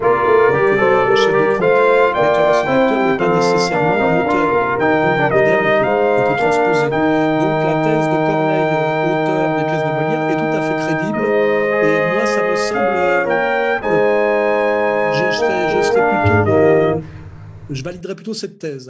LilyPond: <<
  \new Staff \with { instrumentName = "trumpet" } { \time 4/4 \tempo 4 = 113 d''2. f''4 | g''2 f''2~ | f''4 g''4 dis''4 f''4~ | f''4 g''2.~ |
g''1~ | g''4 dis''2. | f''4 g''4 gis''2~ | gis''4 g''4 f''4 dis''4 | }
  \new Staff \with { instrumentName = "horn" } { \time 4/4 ais'4. c''8 ais'4 c''4 | d''4 c''8 g'8 a'4 ais'4~ | ais'2. c''4 | ais'1~ |
ais'1~ | ais'4 c''2. | cis''2 c''2~ | c''4 ais'4. gis'8 g'4 | }
  \new Staff \with { instrumentName = "trombone" } { \time 4/4 f'4 g'8 a'4 g'8 f'4~ | f'4 e'4 c'4 d'8 dis'8 | f'4 dis'8. d'16 dis'2 | d'4 dis'2.~ |
dis'1~ | dis'2 gis'2~ | gis'4 ais'4 dis'2~ | dis'2 d'4 ais4 | }
  \new Staff \with { instrumentName = "tuba" } { \time 4/4 ais8 a8 g8 fis8 g4 a4 | ais4 c'4 f4 ais8 c'8 | d'8 ais8 dis8 f8 g4 gis4 | ais4 dis2.~ |
dis1~ | dis4 gis2. | cis'4 ais4 gis2~ | gis4 ais8 gis8 ais8 gis,8 dis4 | }
>>